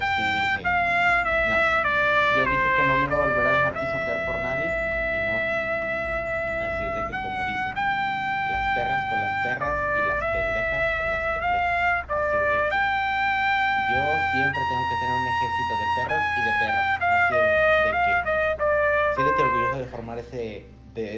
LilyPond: \new Staff \with { instrumentName = "trumpet" } { \time 4/4 \tempo 4 = 97 g''4 f''4 e''4 d''4 | c''4 d''4 e''2~ | e''2.~ e''8 fis''8~ | fis''8 g''2. d''8~ |
d''8 e''2 f''4 d''8~ | d''8 g''2. ais''8~ | ais''2 gis''4 g''8 f''8 | dis''4 f''8 dis''8 d''4 c''4 | }